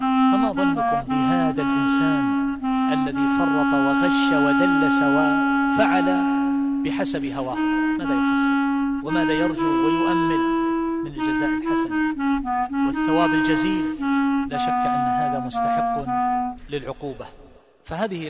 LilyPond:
\new Staff \with { instrumentName = "clarinet" } { \time 4/4 \tempo 4 = 116 c'4 cis'8 ais8 c'4 cis'4~ | cis'4 c'4 cis'2~ | cis'1~ | cis'2~ cis'8 dis'4 cis'8~ |
cis'4. dis'4 e'4.~ | e'4. dis'4 e'8 dis'8 cis'8 | b8 cis'8 dis'2 cis'4 | b2 ais4 b4 | }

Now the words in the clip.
فما ظنكم بهذا الإنسان الذي فرط وغش ودلس وفعل بحسب هواه؟ ماذا يحصل؟ وماذا يرجو ويؤمل من الجزاء الحسن؟ والثواب الجزيل؟ لا شك أن هذا مستحق للعقوبة. فهذه